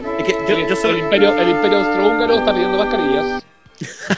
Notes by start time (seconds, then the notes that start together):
0.00 C#4 E4 A4 E5
1.13 D4 F5
2.27 B3 G4 G5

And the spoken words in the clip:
que yo, el, el, imperio, el imperio austrohúngaro está pidiendo mascarillas.